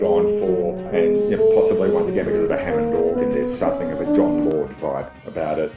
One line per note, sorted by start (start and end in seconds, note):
0.00 0.45 G#3
0.46 0.90 F#3
0.90 1.36 G#3
1.36 1.81 A3
1.81 2.04 G#3
2.05 2.24 F#3
2.24 2.46 G#3
2.49 2.69 C#4
2.69 3.13 A#3
3.13 3.58 B3
3.62 4.05 C#4
4.05 4.50 D4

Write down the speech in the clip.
gone for, and you know, possibly once again because of the Hammond organ, there's something of a Jon Lord vibe about it.